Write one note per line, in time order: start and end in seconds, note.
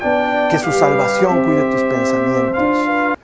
0.00 0.66 B3
0.00 0.62 D4
0.00 0.64 D5
0.00 0.63 G5
0.62 1.29 G3
0.62 2.52 G4
0.62 1.26 F5
0.68 1.31 B4
1.27 2.55 C4
1.27 2.87 C5
1.27 2.53 E5
2.53 3.15 D4
2.53 3.15 F4
2.53 3.15 F5
2.87 3.15 B4